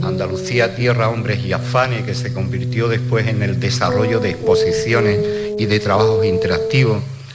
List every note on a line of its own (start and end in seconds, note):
0.00 0.76 F#3
0.76 3.86 B2
3.86 4.37 B3
4.42 4.89 A3
4.89 5.92 G#3
5.94 6.97 A3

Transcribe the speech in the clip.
Andalucía, Tierra, Hombres y Afanes, que se convirtió después en el desarrollo de exposiciones y de trabajos interactivos,